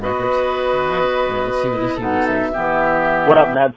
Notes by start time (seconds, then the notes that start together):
0.00 B3 F#4 B4 D#5
1.72 E4
1.95 B2 D#4 A4 F#5
2.26 E5
2.53 E3 B3 G4